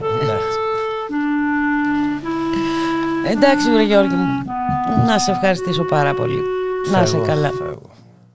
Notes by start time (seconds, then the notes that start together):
0.00 A4
1.10 D4
2.21 E4
3.32 D4
3.87 C#4
4.45 B3
5.54 F#4